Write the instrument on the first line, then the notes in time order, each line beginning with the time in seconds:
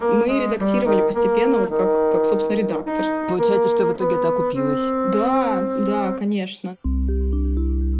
bassoon
0.00 A#3
0.27 G#3
0.59 G3
0.84 D#3
1.13 A#3
1.68 D#3
2.85 D#4
3.37 A#3
3.99 B3
4.53 C4